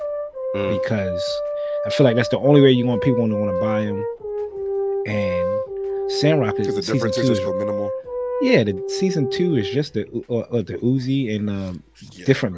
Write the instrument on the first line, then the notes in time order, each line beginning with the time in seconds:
horn
0.00 D5
0.33 C5
0.94 D5
2.42 C5
2.72 B4
3.28 C5
3.86 A#4
4.20 G#4
4.50 G4
5.08 C5
5.66 G4
6.88 C5
8.04 B4
8.64 G4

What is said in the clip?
Mm. because i feel like that's the only way you want people to want to buy them and sandrock is the season difference two is is- just so minimal. yeah the season two is just the uh, uh, the Uzi and um, Yeah, different